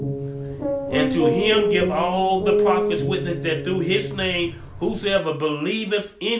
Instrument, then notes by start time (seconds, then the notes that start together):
tuba
0.00 C#3
0.61 C#4
0.91 C4
1.19 A#3
1.50 G#3
1.80 F#3
2.40 G#3
2.98 C#3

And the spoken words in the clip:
And to him give all the prophets witness that through his name whosoever believeth in